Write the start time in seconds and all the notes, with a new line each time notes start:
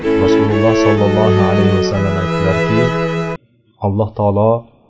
0.00 A2 C#4 E4 A4
0.50 A3 E4 A4 C#5
0.97 F#3 F#4 D#5
1.92 E3 G#4 B4 E5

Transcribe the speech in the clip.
Rasululloh sollallohu alayhi vasallam aytdilarki alloh taolo